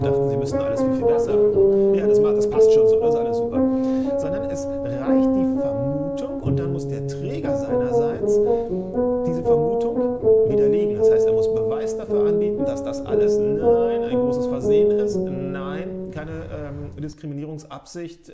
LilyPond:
\new Staff \with { instrumentName = "tuba" } { \time 4/4 \tempo 4 = 119 cis4 cis'8 c'8 ais8 gis8 g4 | gis4 a4 ais4 c'4 | cis'2 c'4 cis'4~ | cis'8. cis2 cis'8 b8 ais16~ |
ais16 gis8 ais8 fis8 b4 ais4 b16~ | b16 a8 gis4 a2~ a16 | gis4 cis'4 gis4 ais4 | b4 gis4 fis2 | }